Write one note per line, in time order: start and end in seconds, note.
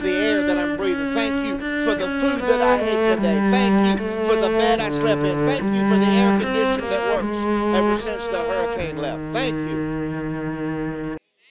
0.00 0.79 D4
0.79 1.59 C#4
1.60 2.00 D4
2.01 2.39 C#4
2.39 2.79 B3
2.79 3.17 A3
3.17 3.97 G3
3.98 4.78 A3
4.78 5.58 D3
5.60 6.40 G3
6.41 6.79 C4
6.79 7.19 A#3
7.20 7.99 G#3
7.99 8.79 A#3
8.80 11.17 D#3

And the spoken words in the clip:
the air that I'm breathing. Thank you for the food that I ate today. Thank you for the bed I slept in. Thank you for the air condition that works ever since the hurricane left. Thank you.